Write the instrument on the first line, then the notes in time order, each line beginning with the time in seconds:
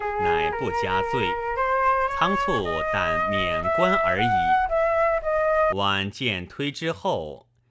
flute
0.00 G#4
0.52 A#4
1.56 C5
2.08 C#5
2.63 D#5
3.63 E5
4.16 F#5
4.68 E5
5.22 D#5